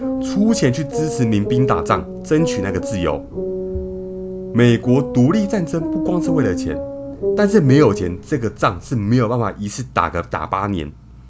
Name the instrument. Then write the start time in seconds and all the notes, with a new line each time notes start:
tuba
0.00 C4
0.45 C#4
0.91 A#3
1.43 G#3
1.88 F#3
2.38 B3
2.79 C#4
3.34 F#3
4.83 B3
5.29 C#4
5.80 D#4
6.24 C4
6.70 C#4
7.21 G3
7.64 G#3